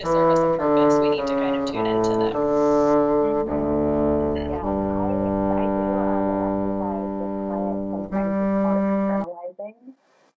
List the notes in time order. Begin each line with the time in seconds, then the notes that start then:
0.03 E3
0.58 D3
1.16 C#3
1.73 A2
2.32 D3
3.45 D2
4.62 G2
8.11 G3